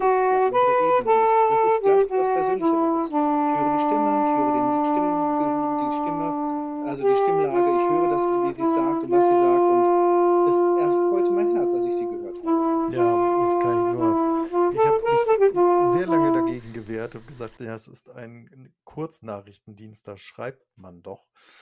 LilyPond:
\new Staff \with { instrumentName = "saxophone" } { \time 4/4 \tempo 4 = 116 fis'4 b'4 a'4. g'8 | fis'4 e'4 d'2~ | d'1~ | d'4. g'4 f'4.~ |
f'8 e'4 f'2~ f'8~ | f'1 | e'4 f'2 e'4 | f'8 a'8 ais'8 a'16 g'16 f'4 e'4 | }